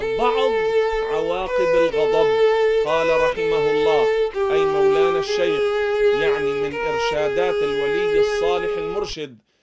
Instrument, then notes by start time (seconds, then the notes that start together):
violin
0.00 A4
1.46 B4
1.91 A4
2.86 B4
3.35 A4
4.34 G4
5.26 G#4
6.71 A#4
7.17 G#4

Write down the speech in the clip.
بعض عواقب الغضب. قال رحمه الله أي مولانا الشيخ يعني من إرشادات الولي الصالح المرشد